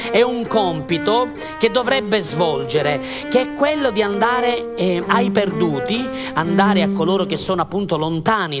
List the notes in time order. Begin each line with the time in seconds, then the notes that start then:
0.00 A#3
0.47 C4
0.90 D4
1.37 D#4
1.82 G#3
2.29 A#3
2.78 C4
3.20 D4
3.65 D#4
4.10 A#3
5.04 G3
5.51 A3
5.71 B3
5.96 C4
6.42 G3